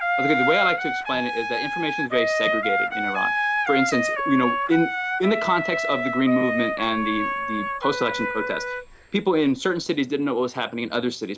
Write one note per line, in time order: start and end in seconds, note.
0.00 0.77 F5
0.77 1.03 F#5
1.04 2.09 G#5
2.10 2.62 D#5
2.62 2.88 F5
2.91 3.14 F#5
3.14 3.66 G#5
3.66 3.91 F5
3.91 4.16 D#5
4.16 4.68 C#5
4.70 5.22 F#5
5.23 6.25 E5
6.25 6.77 D#5
6.77 7.81 C#5
7.81 8.86 B4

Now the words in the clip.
okay, the way I like to explain it is that information is very segregated in Iran. For instance, you know, in in the context of the Green Movement and the the post-election protest, people in certain cities didn't know what was happening in other cities.